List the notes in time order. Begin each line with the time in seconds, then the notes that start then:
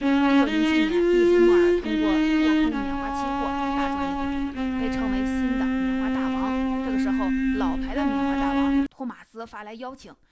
0.01 C#4
0.47 D#4
0.90 F4
1.84 D#4
2.71 C#4
4.54 C4
7.95 C#4